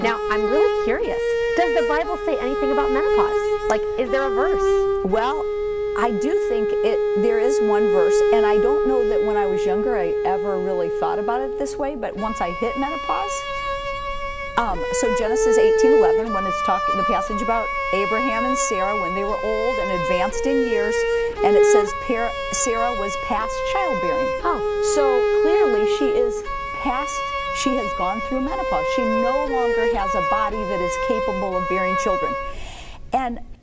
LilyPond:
\new Staff \with { instrumentName = "viola" } { \time 4/4 \tempo 4 = 59 gis'4 ais'4 gis'2 | g'4 gis'2.~ | gis'1 | cis''2~ cis''8 b'8 a'4 |
d''4 cis''2 c''4 | ais'4 gis'8 cis''4. c''4 | gis'2 cis''2 | c''4 ais'8 cis''8 c''4 cis''4 | }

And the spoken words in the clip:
Now, I'm really curious. Does the Bible say anything about menopause? Like, is there a verse? Well, I do think it there is one verse, and I don't know that when I was younger I ever really thought about it this way, but once I hit menopause, um, so Genesis 18:11, when it's talking the passage about Abraham and Sarah when they were old and advanced in years, and it says Per- Sarah was past childbearing. Oh. so clearly she is past. She has gone through menopause. She no longer has a body that is capable of bearing children, and